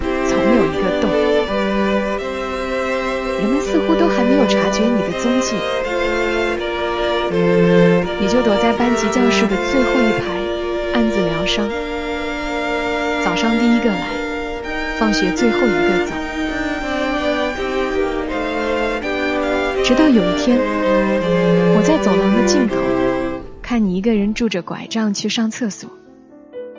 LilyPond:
<<
  \new Staff \with { instrumentName = "violin" } { \time 4/4 \tempo 4 = 82 c''4 d''2 e''4~ | e''4 d''2 dis''4 | f''4 d''4 c''4 d''4 | e''4 f''4 d''2 |
f''1 | g''4 f''4 g''2~ | g''4 f''4 g''8 f''8 dis''8 d''8 | c''4 d''2 c''4 | }
  \new Staff \with { instrumentName = "violin" } { \time 4/4 g'4. a'8 b'4 c''4~ | c''4 b'2 c''4~ | c''4 ais'4 a'4 ais'4~ | ais'4 c''4 ais'2~ |
ais'1~ | ais'2. d''4 | g'4 c''4 g'2 | c''2 b'4 g'4 | }
  \new Staff \with { instrumentName = "viola" } { \time 4/4 e'4 d'4 g'2~ | g'1 | f'1 | g'4 f'2. |
d'1 | dis'4 f'4 dis'4 d'4 | dis'2 d'4 c'8 d'8 | dis'4 gis'4 g'8 f'8 e'4 | }
  \new Staff \with { instrumentName = "cello" } { \time 4/4 c'4 b4 g4 c'4~ | c'4 g2 c'8 ais8 | a4 ais4 f4 ais4 | a8 g8 a4 ais2~ |
ais1 | dis'4 d'4 dis'8 d'8 c'8 b8 | c'8 ais8 a4 b4 c'8 ais8 | gis8 g8 f4 g4 c4 | }
>>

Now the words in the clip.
总有一个洞。人们似乎都还没有察觉你的踪迹。你就躲在班级教室的最后一排，暗自疗伤。早上第一个来，放学最后一个走。直到有一天，我在走廊的尽头，看你一个人拄着拐杖去上厕所。